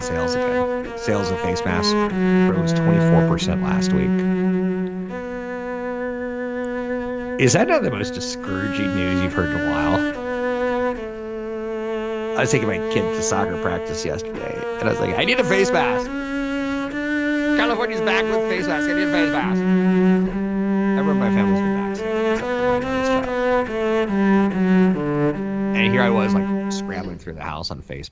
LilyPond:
\new Staff \with { instrumentName = "cello" } { \time 4/4 \tempo 4 = 71 b4 ais4 gis8 fis8 e4 | fis2 b2~ | b2 cis'4 d'4 | b4 a2.~ |
a4 ais4 b4 cis'4 | d'4 a4 d'4 fis4 | g2 a8 b8 c'8 b8 | a8 g8 fis8 d8 g2 | }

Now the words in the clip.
sales again. Sales of face masks rose 24% last week. Is that not the most discouraging news you've heard in a while? I was taking my kid to soccer practice yesterday, and I was like, I need a face mask. California's back with face mask. I need a face mask. Everyone in my family's been vaccinated except for my youngest child. And here I was, like, scrambling through the house on face